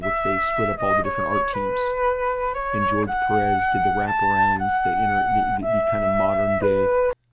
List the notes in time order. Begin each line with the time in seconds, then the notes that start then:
0.01 E5
0.77 D#5
1.03 C#5
1.53 B4
2.54 C#5
3.06 F#5
4.06 A5
4.57 F#5
5.61 E5
6.61 B4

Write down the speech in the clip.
which they split up all the different art teams. And George Perez did the wraparounds, the inner, the, the, the kind of modern day